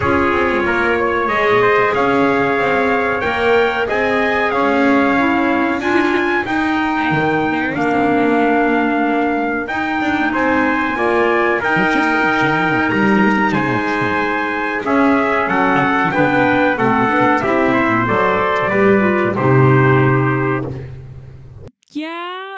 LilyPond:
<<
  \new Staff \with { instrumentName = "trumpet" } { \time 4/4 \tempo 4 = 93 cis''2 dis''4 f''4~ | f''4 g''4 gis''4 f''4~ | f''4 gis''4 g''2 | f''2. g''4 |
gis''2 g''2 | ais''4 gis''2 e''4 | fis''4 g''4 fis''4 e''4 | d''2 c''2 | }
  \new Staff \with { instrumentName = "trumpet" } { \time 4/4 gis'4 ais'8 cis''4 c''8 cis''4~ | cis''2 dis''4 cis''4~ | cis''4 ais'2.~ | ais'1 |
c''4 d''4 ais'2~ | ais'4 c''2 gis'4 | a'4 b'4 a'4 g'8 c''8~ | c''4 b'4 g'2 | }
  \new Staff \with { instrumentName = "clarinet" } { \time 4/4 f'2 gis'2~ | gis'4 ais'4 gis'2 | e'4 f'4 dis'2 | d'2. dis'4~ |
dis'4 f'4 dis'2~ | dis'2. cis'4~ | cis'4 d'4 c'8 d'8 e'4 | a'4 g'8 f'8 dis'2 | }
  \new Staff \with { instrumentName = "double bass" } { \time 4/4 cis'8 c'8 ais4 gis4 cis'4 | c'4 ais4 c'4 cis'4~ | cis'4 d'4 dis'4 dis4 | ais2. dis'8 d'8 |
c'4 ais4 dis'2 | g4 gis2 cis'4 | fis4 b4 a8 b8 c'4 | fis4 g4 c2 | }
>>